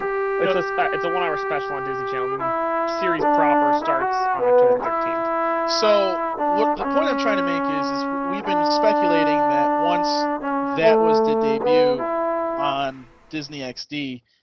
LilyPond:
\new Staff \with { instrumentName = "trombone" } { \time 4/4 \tempo 4 = 150 g'1~ | g'2 e'2 | d'4. e'8 fis'4 b4 | e'1 |
d'4 cis'2.~ | cis'4 d'2.~ | d'2 cis'4 a4~ | a4 b4 e'2 | }